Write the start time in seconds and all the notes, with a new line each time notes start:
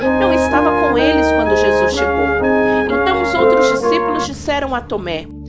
0.00 C4 D#4 C5 G#5
0.48 D4 F4 A#4
0.97 D#4 G5
1.44 G#3 C5 G#5
1.91 C#4 G#4 F5
2.38 C4 D#4 G#5
2.88 C#4 F5
3.11 A#4
3.34 A3 C4 C5
3.80 A#3 F4 A#4 C#5